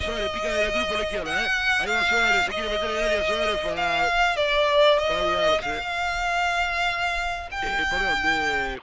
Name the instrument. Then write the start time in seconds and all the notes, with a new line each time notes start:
violin
0.00 D#5
1.25 F#5
1.86 F5
2.50 D#5
3.76 F5
4.36 D5
4.98 D#5
5.61 F5
7.51 G5